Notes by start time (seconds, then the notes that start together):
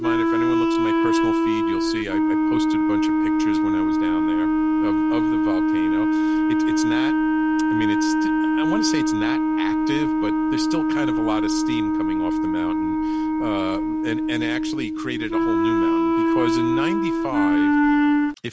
0.00 E4
2.05 D#4
15.29 E4
17.30 D4